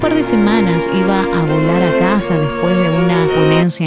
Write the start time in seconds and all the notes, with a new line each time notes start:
0.00 A#2 C#4 F4 A#4
0.75 A#3
1.44 A3 C4 C5
2.17 A#3 C#5
2.91 F#4 A#4
3.28 C4 D#5